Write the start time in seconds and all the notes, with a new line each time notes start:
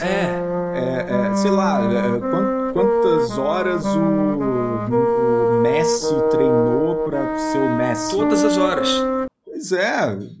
0.00 F3
1.09 G3
2.19 C4
2.75 A#3
3.27 G#3
3.82 G3
4.38 G#3
4.89 A#3
6.00 D#3
7.11 D#4
8.17 D4
8.73 C4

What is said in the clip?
É é, é, sei lá, é, quantas horas o, o Messi treinou para ser o Messi? Todas as horas. Pois é.